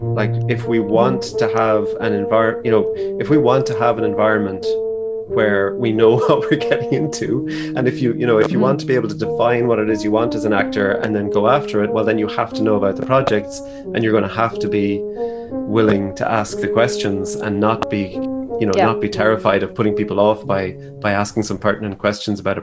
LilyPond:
\new Staff \with { instrumentName = "tuba" } { \time 4/4 \tempo 4 = 91 ais,4 ais4 a4 ais4 | a8 g8 a4 ais4 a4 | g4 a4 ais4 dis4~ | dis2 ais4 dis'8 d'8 |
c'8 ais8 gis4 ais4 c'4 | cis'4 fis4 gis4 ais8 c'8 | cis'4 gis2 cis'8 c'8 | ais8 gis8 fis4 gis4 cis4 | }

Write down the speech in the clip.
Like if we mm-hmm. want mm. to have an environment, you know, if we want to have an environment where we know what we're getting into and if you you know if you mm-hmm. want to be able to define what it is you want as an actor and then go after it well then you have to know about the projects and you're going to have to be willing to ask the questions and not be you know yeah. not be terrified of putting people off by by asking some pertinent questions about a